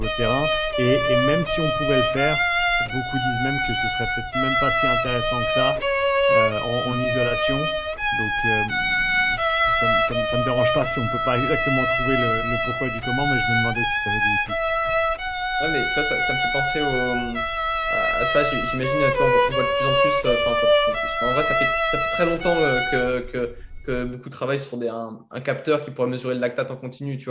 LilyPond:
\new Staff \with { instrumentName = "violin" } { \time 4/4 \tempo 4 = 83 dis''4 d''4 dis''4 f''4 | fis''2 e''4 dis''4 | cis''4 dis''2 gis''4 | fis''4 e''4 dis''4 e''4~ |
e''2 fis''4 gis''4 | e''4 fis''2. | e''2 cis''8 b'8 cis''4 | d''4 e''2 fis''4 | }